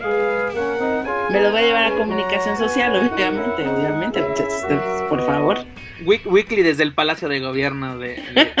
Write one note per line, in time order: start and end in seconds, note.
0.00 0.53 G#3
0.00 0.54 G#4
0.00 0.54 B4
0.00 0.51 F5
0.53 0.78 A#3
0.53 0.79 C#4
0.53 1.04 A#4
0.53 1.04 F#5
0.78 1.02 C4
0.78 1.05 D#4
1.02 1.28 C#4
1.02 1.32 F4
1.02 1.55 G#4
1.02 1.54 G#5
1.32 1.58 B3
1.32 1.56 D#4
1.54 1.82 A#3
1.54 2.08 C#4
1.54 1.83 A#4
1.54 1.80 F#5
1.81 2.07 G#3
1.81 2.07 B4
1.81 2.06 G#5
2.07 2.58 F#3
2.07 3.35 F#4
2.07 2.55 C#5
2.07 2.58 A#5
2.55 2.83 B3
2.55 3.06 B4
2.55 3.10 G#5
2.83 3.09 C#4
3.08 3.36 D#4
3.08 3.60 A#4
3.08 4.12 F#5
3.35 3.61 C#4
3.35 3.61 E4
3.60 3.86 C4
3.60 4.13 D#4
3.60 4.62 G#4
3.86 4.12 G#3
4.12 4.66 C#4
4.12 4.62 E4
4.12 5.15 E5
4.62 5.13 F#3
4.62 5.65 F#4
4.62 5.13 A#4
5.13 5.65 B3
5.13 5.67 B4
5.13 5.66 D#5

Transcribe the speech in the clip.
me lo voy a llevar a comunicación social, obviamente, obviamente, por favor. Weekly desde el Palacio de Gobierno de,